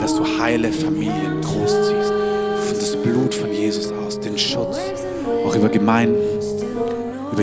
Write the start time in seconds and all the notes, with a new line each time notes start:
0.00 D#4
0.74 D#3
1.49 G#3
4.48 C#4
5.24 A#3
5.98 G#3
6.74 A#3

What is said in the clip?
dass du heile Familien großziehst. Von das Blut von Jesus aus, den Schutz, auch über Gemeinden, über